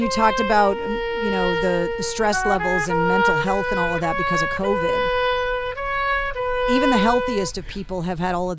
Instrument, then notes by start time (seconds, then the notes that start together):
oboe
0.00 C5
0.56 A#4
2.31 F#4
2.58 G#4
2.88 A#4
3.45 B4
4.01 C#5
4.62 B4
5.75 C#5
6.34 B4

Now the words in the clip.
you talked about um, you know, the the stress levels and mental health and all of that because of COVID. Even the healthiest of people have had all of